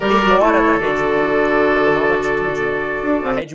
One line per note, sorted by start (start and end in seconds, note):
0.00 0.39 G3
0.00 0.21 G4
0.00 0.40 A#4
0.00 0.40 D5
0.22 0.41 F#4
0.39 0.80 A3
0.39 0.79 E4
0.39 3.42 A4
0.39 0.78 C#5
0.78 3.02 D3
0.78 3.40 F#4
0.78 3.40 D5
3.02 3.22 D4
3.22 3.42 C4